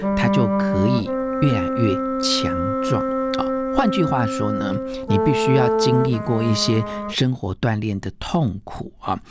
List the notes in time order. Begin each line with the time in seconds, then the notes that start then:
0.00 G3
1.04 C4
5.07 A3
6.11 G#3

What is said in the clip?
它就可以越来越强壮。换句话说呢，你必须要经历过一些生活锻炼的痛苦啊。